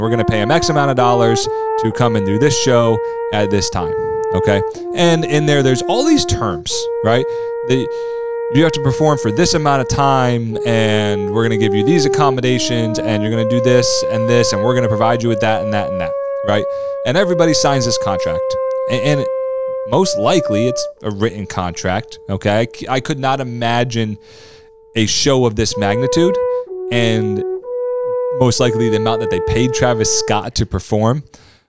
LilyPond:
\new Staff \with { instrumentName = "horn" } { \time 4/4 \tempo 4 = 63 f'4 g'8 a'8 ais'2 | a'4 f'2 ais'4~ | ais'2. gis'4 | g'4 dis'4 c''2 |
cis''2 c''2~ | c''4 d''4 a'2~ | a'2. b'4 | fis'4 b'4 a'2 | }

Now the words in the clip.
We're going to pay him X amount of dollars to come and do this show at this time, okay? And in there, there's all these terms, right? The you have to perform for this amount of time and we're going to give you these accommodations and you're going to do this and this and we're going to provide you with that and that and that right? And everybody signs this contract. And, and most likely it's a written contract okay? I, I could not imagine a show of this magnitude and most likely the amount that they paid travis scott to perform